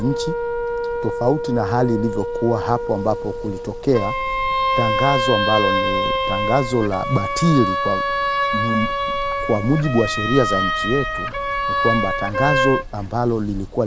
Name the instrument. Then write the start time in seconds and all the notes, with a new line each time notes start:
oboe
0.00 A#4
3.93 C5
6.91 C#5
9.83 D#5
11.32 C#5
12.33 C5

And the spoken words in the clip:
nchi, tofauti na hali ilivyokuwa hapo ambapo kulitokea tangazo ambalo ni tangazo la batili kwa, kwa mujibu wa sheria za nchi yetu ni kwamba tangazo ambalo lilikuwa